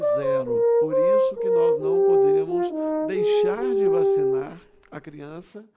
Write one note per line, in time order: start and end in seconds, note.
0.00 0.22 D5
0.22 0.44 C5
0.46 0.89 A#4
0.89 1.33 C5
1.36 1.79 A#4
1.79 2.46 G4
2.48 2.69 F4
2.69 3.12 D#4
3.12 3.56 G#4
3.58 4.47 G4